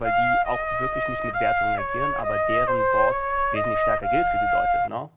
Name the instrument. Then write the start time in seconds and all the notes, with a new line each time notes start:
flute
0.03 F5
0.44 D#5
1.33 F5
1.77 C#5
2.22 D#5
2.67 C5
3.10 C#5
3.54 D#5
4.01 F5